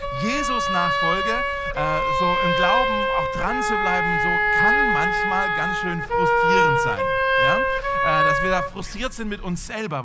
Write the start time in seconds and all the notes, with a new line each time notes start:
0.00 C#5
1.74 C5
3.46 G#4
6.09 A#4
6.96 C5
7.82 C#5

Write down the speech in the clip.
Jesus Nachfolge, äh, so im Glauben auch dran zu bleiben, so kann manchmal ganz schön frustrierend sein ja? Äh, dass wir da frustriert sind mit uns selber,